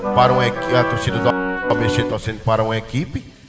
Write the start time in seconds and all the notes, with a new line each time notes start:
0.00 G3 B3 D4 B4
0.53 E3 E4 G4 C#5
1.06 F#3 C#4 F#4 A#4
1.60 B2 D4 B4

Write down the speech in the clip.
para um, a torcida do ABC torcendo para uma equipe